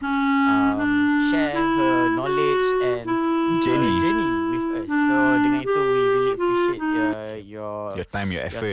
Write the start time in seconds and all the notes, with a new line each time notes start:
0.01 C#4
0.76 D4
1.52 E4
2.22 F#4
3.04 E4
4.86 D4
5.63 G4
6.36 F4
6.76 D#4